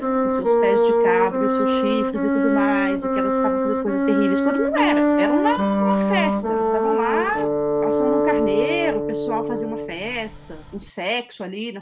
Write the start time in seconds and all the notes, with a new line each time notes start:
0.00 C4
0.43 A#3
1.30 C4
2.12 C#4
3.00 C4
3.85 C#4
4.74 D4
5.56 G3
6.42 A3
7.33 D3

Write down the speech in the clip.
com seus pés de cabra e os seus chifres e tudo mais, e que elas estavam fazendo coisas terríveis, quando não era. Era uma, uma festa. Elas estavam lá passando um carneiro, o pessoal fazia uma festa, um sexo ali na